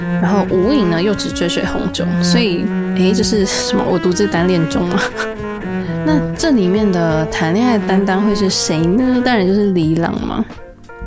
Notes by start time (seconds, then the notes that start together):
0.00 F3
0.24 F#3
0.49 G#3
0.97 C#4
1.97 F3
2.44 F#3
3.41 B3
3.90 E4
4.12 D#4
4.37 C#4
4.87 B3
5.12 A3
5.36 G#3
5.63 F#3
5.85 E3
6.38 A3
7.57 G#3
7.78 F#3
8.01 G#3
8.50 A#3
9.02 B3